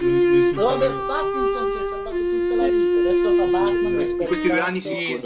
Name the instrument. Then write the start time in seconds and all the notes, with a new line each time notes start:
viola
0.00 F4
0.55 G4
2.11 F4
4.28 D#4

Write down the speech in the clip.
Lo, lo, Robert Pattinson si è salvato tutta la vita. Adesso fa Batman. Sì, in questi due anni sì.